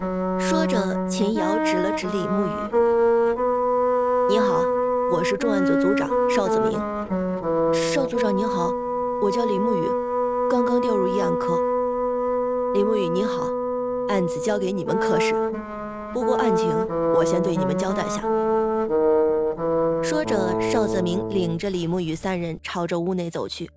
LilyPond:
\new Staff \with { instrumentName = "bassoon" } { \time 4/4 \tempo 4 = 89 fis2 dis'4 gis4 | ais4 b2. | cis'4 b8 a8 gis8 fis8 e4 | b1~ |
b1~ | b2 a4 gis4 | a4 e4 fis8 gis8 a4 | dis4 e4 a,2 | }